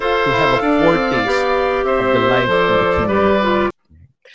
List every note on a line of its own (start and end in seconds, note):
0.00 0.29 F4
0.00 1.23 A4
0.00 0.61 C5
0.00 1.84 F5
0.31 0.61 E4
0.61 0.92 D4
0.61 1.85 D5
0.92 1.23 C4
1.24 1.84 B3
1.24 2.46 G4
1.84 2.46 C4
1.84 3.07 C5
1.84 2.46 E5
2.46 3.09 F3
2.46 3.07 A4
2.46 3.70 D5
3.07 3.70 G3
3.07 3.38 G4
3.07 3.69 B4
3.42 3.70 F4